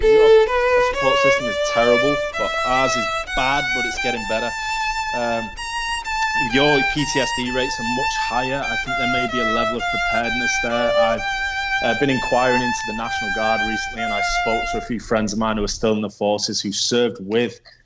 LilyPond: \new Staff \with { instrumentName = "violin" } { \time 4/4 \tempo 4 = 129 a'4 b'4 cis''4 d''4~ | d''4 e''2 fis''4~ | fis''8 g''8 a''2. | ais''4 a''4 g''4 ais''4 |
a''2~ a''8 g''8 f''4 | e''4 f''4 g''4 d''4 | g''2 a''2 | g''2 f''2 | }